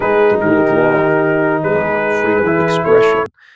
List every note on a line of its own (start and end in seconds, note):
0.00 0.41 G#3
0.00 2.42 D#4
0.00 0.40 G#4
0.00 0.40 B4
0.40 1.63 D#3
0.40 1.63 G4
0.40 1.62 A#4
1.62 2.42 G#3
1.62 2.84 G#4
1.62 2.84 B4
2.42 2.83 E3
2.42 3.26 E4
2.84 3.26 A3
2.84 3.25 A4
2.84 3.25 C#5